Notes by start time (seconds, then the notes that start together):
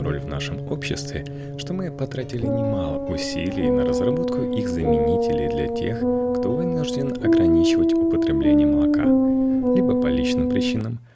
0.00 C#3
2.42 C#4
3.60 B3
4.84 A#3
6.00 B3
7.23 E4
8.42 D4
9.03 C4
9.61 B3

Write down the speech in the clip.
роль в нашем обществе, что мы потратили немало усилий на разработку их заменителей для тех, кто вынужден ограничивать употребление молока, либо по личным причинам,